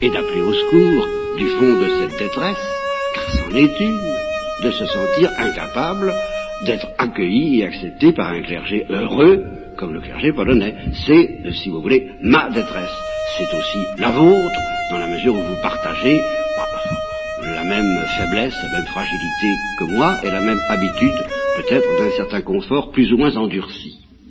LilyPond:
\new Staff \with { instrumentName = "violin" } { \time 4/4 \tempo 4 = 86 gis'2 fis'4 cis''4~ | cis''4 dis''2 cis''8 fis''8 | dis''2 f''2~ | f''1~ |
f''2 dis''2 | f''2 dis''2~ | dis''4 f''4. fis''8 gis''4~ | gis''8 fis''8 e''4 dis''8 cis''8 b'4 | }